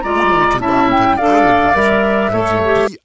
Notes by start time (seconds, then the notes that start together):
0.00 G#3 F4 D5 A#5
0.59 C#4 E4 E5 A5
0.91 G5
1.16 D4 A4 D5 F5
1.73 G3 A#4 E5
2.31 A3 A4 C#5
2.64 G4